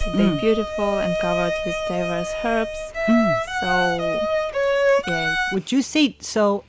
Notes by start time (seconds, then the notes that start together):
0.00 D#5
2.94 E5
3.47 F#5
3.98 D#5
4.53 C#5
5.03 F#5